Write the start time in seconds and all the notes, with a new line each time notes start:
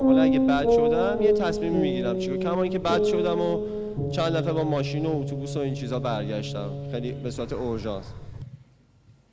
0.00 C4
0.63 A#3
1.16 G#3
1.71 F#3
2.88 G#3
3.96 C#3